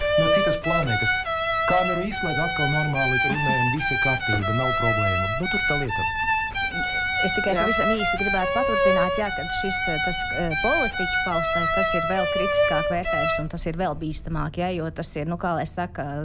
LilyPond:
\new Staff \with { instrumentName = "violin" } { \time 4/4 \tempo 4 = 143 d''4. e''8 fis''4 e''4~ | e''4 fis''2 g''4 | a''4 g''4 fis''8 e''4.~ | e''4 fis''4 a''4. g''8 |
fis''2 e''4 f''8 g''8 | cis''2 fis''2~ | fis''4 g''4 fis''4 e''4~ | e''4 d''2 e''4 | }